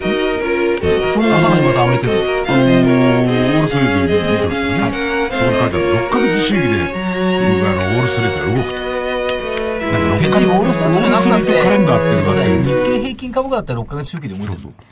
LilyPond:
<<
  \new Staff \with { instrumentName = "violin" } { \time 4/4 \tempo 4 = 147 dis''4 ais'4 dis''4 f''4 | cis''4 dis''4 f''8 dis''8 cis''4 | dis''4 f''4 dis''4 f''4 | fis''4 f''8 dis''8 cis''4 fis''4 |
gis''4 ais''2 fis''4~ | fis''4 dis''2. | e''4 dis''4 cis''2 | dis''8 cis''2~ cis''8 b'4 | }
  \new Staff \with { instrumentName = "violin" } { \time 4/4 ais'2 a'8 ais'8 c''4~ | c''8 ais'8 a'8 ais'8 c''4 ais'4 | gis'1 | ais'4 c''4 ais'2 |
cis''1~ | cis''4 b'2.~ | b'2. ais'4 | b'2 ais'4 fis'4 | }
  \new Staff \with { instrumentName = "viola" } { \time 4/4 fis'4 f'4 fis'4 f'4~ | f'4 fis'4 f'2 | dis'4 cis'4 gis4 cis'4~ | cis'4 c'4 f'4 fis'8 dis'8 |
f'4 fis'2.~ | fis'1 | e'4 fis'4 gis'4 fis'4~ | fis'4 gis'4 fis'8 e'8 dis'4 | }
  \new Staff \with { instrumentName = "cello" } { \time 4/4 dis'4 cis'4 c'8 ais8 a8 f8 | ais8 cis'8 c'8 ais8 a8 f8 ais4 | c'4 cis'4 c'4 cis'4 | ais4 a4 ais4 dis'4 |
cis'4 fis2 ais4~ | ais4 b2 a4 | gis4 fis4 e4 fis4 | b4 e4 fis4 b,4 | }
>>